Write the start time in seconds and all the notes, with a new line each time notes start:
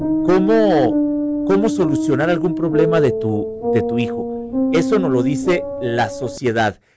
0.00 D#4
0.88 D4
1.81 D#4
2.71 A3
3.61 A#3
4.52 C4
5.45 C#4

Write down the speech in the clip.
cómo, cómo solucionar algún problema de tu, de tu hijo. Eso nos lo dice la sociedad.